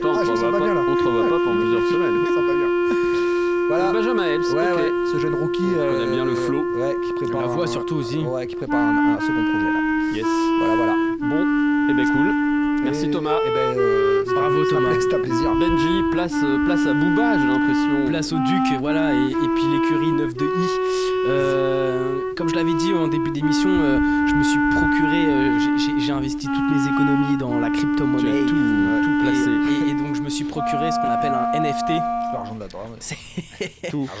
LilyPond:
\new Staff \with { instrumentName = "clarinet" } { \time 4/4 \tempo 4 = 59 f'1~ | f'1~ | f'8 d'8 dis'4 e'4 d'4~ | d'4 a'8 g'8 fis'4 e'4 |
d'2 c'8 d'8 e'4 | fis'2 e'4 d'4~ | d'2 cis'4 d'4~ | d'2 ais2 | }